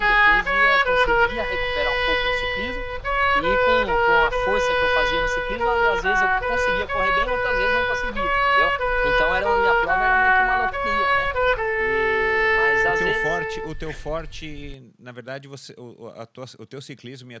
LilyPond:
\new Staff \with { instrumentName = "oboe" } { \time 4/4 \tempo 4 = 140 gis'4 cis''4 b'8 ais'8 b'4~ | b'2. cis''4 | b'4 ais'4 b'2~ | b'4 ais'4 fis'4 b'4 |
cis''4 b'2 cis''4~ | cis''8 b'4. ais'4 fis'4~ | fis'4 cis''4. b'8 a'4~ | a'1 | }